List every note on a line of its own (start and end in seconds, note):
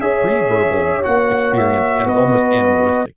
0.00 1.02 C#4
0.00 1.02 G#4
0.00 2.05 C#5
0.00 1.02 E5
1.02 2.05 A#3
1.02 3.06 F#4
1.02 1.55 F#5
1.56 2.07 E5
2.05 3.06 B3
2.05 3.06 B4
2.05 3.06 D#5